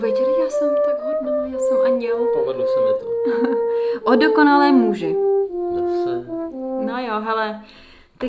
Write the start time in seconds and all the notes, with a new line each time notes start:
0.00 C5
0.50 D5
0.99 D#5
1.24 D5
1.51 C5
2.00 A#4
2.51 C5
3.00 A#4
4.01 A4
4.47 F4
4.99 G4
5.48 F4
6.27 E4
6.50 C4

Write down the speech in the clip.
večer, já jsem tak hodná, já jsem anděl. Povedlo se mi to. O dokonalé muži. Zase. No jo, hele, ty